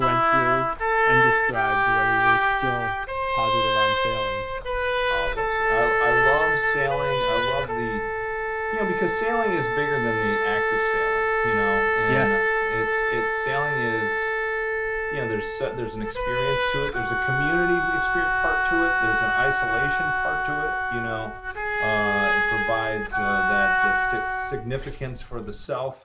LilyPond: \new Staff \with { instrumentName = "oboe" } { \time 4/4 \tempo 4 = 78 e'4 a'4 g'2 | c''2 b'4 a'4~ | a'4 b'4 a'2~ | a'1~ |
a'1~ | a'4 b'4 fis'2~ | fis'1 | gis'2 fis'2 | }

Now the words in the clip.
went through and described, whether you were still positive on sailing. I love I, I love sailing. I love the, you know, because sailing is bigger than the act of sailing. You know, and yes. uh, it's it's sailing is, you know, there's there's an experience to it. There's a community experience part to it. There's an isolation part to it. You know, uh, it provides uh, that uh, significance for the self,